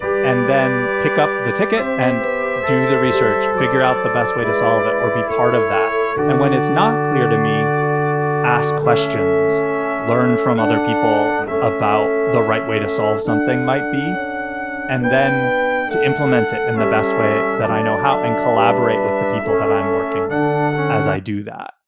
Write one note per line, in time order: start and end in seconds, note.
0.00 1.77 G3
0.00 2.62 G4
0.00 1.75 B4
0.00 1.76 D5
1.76 2.20 C4
1.76 4.42 C5
1.76 3.52 E5
2.20 2.63 B3
2.62 3.07 A3
2.62 4.39 A4
3.11 3.52 G3
3.52 4.38 F#3
3.52 5.29 D5
4.38 5.27 G#3
4.38 6.17 E4
4.38 5.31 B4
5.27 6.16 A3
5.27 15.01 A4
5.27 6.17 C#5
6.16 8.81 D3
6.16 8.82 F#4
6.16 8.82 D5
8.82 10.56 A3
8.82 10.57 C#4
8.82 10.57 E5
10.56 11.44 D4
10.56 11.45 D4
10.56 11.45 F#5
11.47 13.24 A3
11.47 13.23 C#4
11.47 13.23 E5
13.23 16.72 D4
13.23 14.11 D4
13.23 15.02 F#5
14.11 14.99 C#4
15.01 15.88 B3
15.01 15.88 B4
15.01 15.90 G5
15.88 16.76 A3
15.88 18.52 A4
15.88 16.77 F#5
16.72 17.65 G3
16.72 17.61 C#4
16.72 17.62 E5
17.62 18.53 F#3
17.62 19.43 D4
17.62 18.07 D5
18.11 20.29 E5
18.52 19.41 G3
18.52 19.40 B4
19.41 20.29 A3
19.41 20.28 C#4
19.41 21.16 A4
20.28 21.16 D3
20.28 20.72 D4
20.28 21.16 F#5
20.76 21.16 C#4